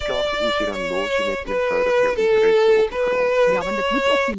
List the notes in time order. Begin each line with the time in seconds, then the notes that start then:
0.00 D5
0.72 C#5
1.46 B4
2.16 A4
2.91 B4
3.60 C#5